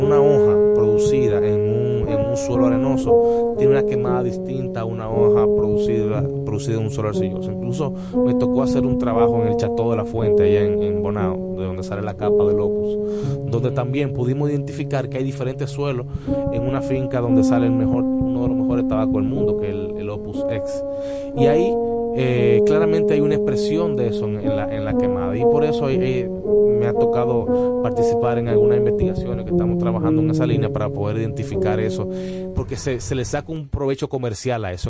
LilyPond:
\new Staff \with { instrumentName = "tuba" } { \time 4/4 \tempo 4 = 59 gis2 cis'8 c'8 ais8 gis8 | fis4 gis4 cis4 fis4 | b4 ais4 gis4 fis4 | gis4 cis2. |
cis'4 c'2 gis4 | cis'4 ais4 gis2 | cis'8 b8 ais8 fis8 gis8 ais8 b8 ais8 | gis8 fis8 f8 dis8 cis4 fis4 | }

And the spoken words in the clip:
Una hoja producida en un, en un suelo arenoso tiene una quemada distinta a una hoja producida, producida en un suelo arcilloso. Incluso me tocó hacer un trabajo en el Chateau de la Fuente, allá en, en Bonao, de donde sale la capa del Opus, donde también pudimos identificar que hay diferentes suelos en una finca donde sale el mejor, uno de los mejores tabacos del mundo, que es el, el Opus X. Y ahí eh, claramente hay una expresión de eso en, en la, en la quemada. Y por eso eh, me ha tocado participar en algunas investigaciones que estamos trabajando en esa línea para poder identificar eso, porque se, se le saca un provecho comercial a eso.